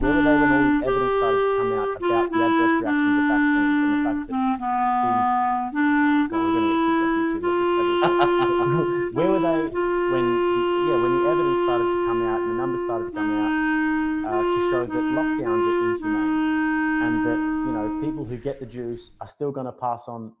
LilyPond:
\new Staff \with { instrumentName = "clarinet" } { \time 4/4 \tempo 4 = 105 d'4. g'2 f'8 | e'4 d'2~ d'8 c'8 | b2 d'4 e'4~ | e'4 f'2. |
e'4 f'2.~ | f'2. dis'4~ | dis'4 f'4 dis'4 f'4 | dis'1 | }